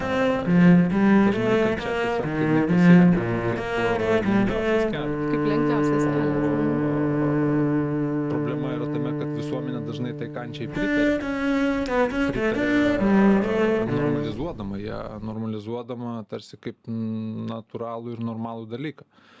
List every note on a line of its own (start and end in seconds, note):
0.00 0.44 C4
0.45 0.90 F3
0.91 1.32 G3
1.32 1.77 A3
1.78 2.23 A#3
2.24 2.68 D#3
2.68 3.12 F3
3.15 3.56 A#2
3.56 4.00 A#3
4.00 4.22 A3
4.24 4.47 G3
4.49 4.92 A3
4.92 10.74 D3
10.75 11.20 D4
11.21 11.87 C#4
11.87 12.10 B3
12.10 12.33 C#4
12.35 12.54 A3
12.54 12.99 D4
12.99 13.42 G3
13.42 13.86 A3
13.86 14.31 D3